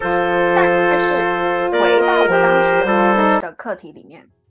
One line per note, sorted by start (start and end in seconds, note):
0.00 1.71 F3
0.00 2.27 F4
0.00 1.72 A4
0.00 1.72 C5
1.71 2.28 A#3
1.71 2.86 A#4
1.71 2.00 D5
2.00 2.28 D#5
2.27 2.84 F3
2.27 2.85 G4
2.27 3.40 C5
2.84 3.40 G3
2.84 3.14 F4
2.84 3.40 A4
3.14 3.40 D#4